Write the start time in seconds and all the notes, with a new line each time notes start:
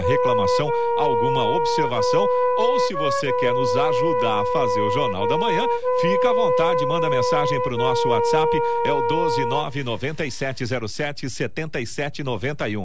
0.00 B4
0.63 A#4
1.94 B4
2.91 C#5
3.24 B4
5.16 A#4
5.81 B4
7.73 A#4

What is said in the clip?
reclamação, alguma observação, ou se você quer nos ajudar a fazer o Jornal da Manhã, fica à vontade, manda mensagem para o nosso WhatsApp, é o 1299707 7791.